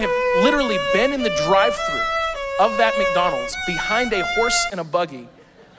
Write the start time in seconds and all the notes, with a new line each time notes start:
0.01 B4
0.57 C#5
1.19 D5
1.77 E5
2.34 C#5
3.52 F#5
4.12 F5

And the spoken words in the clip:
have literally been in the drive through of that McDonald's behind a horse and a buggy